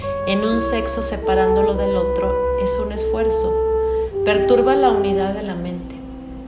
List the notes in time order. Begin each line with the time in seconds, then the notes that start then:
0.01 C#5
1.21 A4
1.74 B4
2.94 A4
4.11 G4